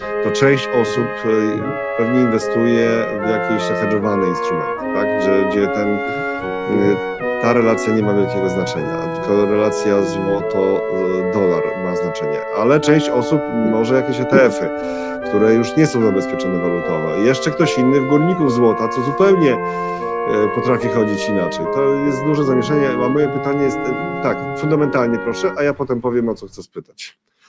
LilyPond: <<
  \new Staff \with { instrumentName = "trumpet" } { \time 4/4 \tempo 4 = 75 dis''2 e''4 dis''4 | f''8 dis''8 cis''4 dis''4 f''4 | fis''4 dis''8 e''8 fis''4 gis''4~ | gis''4 e''2. |
fis''2. g''4 | e''2 f''4 cis''4 | c''4 cis''4 dis''4 c''4 | cis''4 f''2 ais'4 | }
  \new Staff \with { instrumentName = "horn" } { \time 4/4 c''2 cis''4 c''4~ | c''4 ais'4 gis'2 | ais'4 fis'4 b'2~ | b'4 cis''2. |
d''1 | c''2. ais'4 | a'4 ais'2 gis'4~ | gis'2.~ gis'8 fis'8 | }
  \new Staff \with { instrumentName = "trombone" } { \time 4/4 gis'1 | a'4 f'4 dis'4 cis'4~ | cis'4 b8 cis'8 dis'4 e'4~ | e'2 a'2~ |
a'2. g'4~ | g'2 f'2~ | f'2 dis'2 | gis4 cis'2. | }
  \new Staff \with { instrumentName = "tuba" } { \time 4/4 gis2 cis'4 gis8 fis8 | f4 ais4 c'4 cis'4 | fis4 b4 b,4 e8 fis8 | gis8 e8 a2. |
d'2~ d'8 c'8 b4 | c'4 ais4 a4 ais4 | f4 ais8 gis8 g4 gis8 fis8 | f8 dis8 cis8 dis8 f8 cis8 fis4 | }
>>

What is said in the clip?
to część osób e, pewnie inwestuje w jakieś zahedżowane instrumenty, tak? Że, gdzie ten ta relacja nie ma wielkiego znaczenia, tylko relacja złoto-dolar ma znaczenie, ale część osób może jakieś ETF-y, które już nie są zabezpieczone walutowo. Jeszcze ktoś inny w górników złota, co zupełnie e, potrafi chodzić inaczej. To jest duże zamieszanie, a moje pytanie jest tak, fundamentalnie proszę, a ja potem powiem o co chcę spytać.